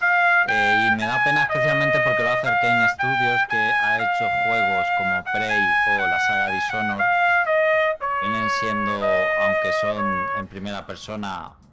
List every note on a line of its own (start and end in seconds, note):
0.00 0.47 F5
0.47 0.97 G5
1.00 1.48 G#5
1.48 2.45 D#5
2.45 2.95 F5
2.98 3.48 G5
3.48 3.98 G#5
3.99 5.24 F5
5.25 5.48 F#5
5.48 5.98 G#5
5.98 6.47 F#5
6.47 6.70 G#5
6.70 6.95 F#5
6.98 7.45 F5
7.45 7.95 D#5
8.00 9.00 C#5
9.00 9.96 D#5
9.96 10.46 C#5